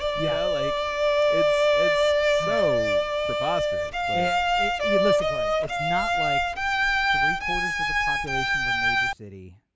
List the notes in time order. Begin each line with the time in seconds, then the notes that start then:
0.00 D5
3.92 F5
4.79 D5
5.21 D#5
5.68 F5
6.55 G5
7.40 G#5
8.26 G5